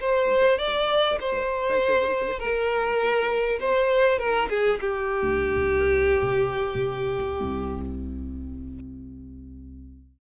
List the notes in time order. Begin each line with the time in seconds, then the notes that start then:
0.00 C5
0.58 D5
1.20 C5
2.39 A#4
3.60 C5
4.18 A#4
4.49 G#4
4.80 G4